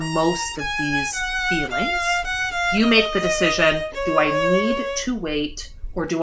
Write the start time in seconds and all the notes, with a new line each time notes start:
0.00 A#5
0.59 G#5
1.12 F#5
1.71 F5
2.24 F#5
2.51 F5
2.80 D#5
3.94 C#5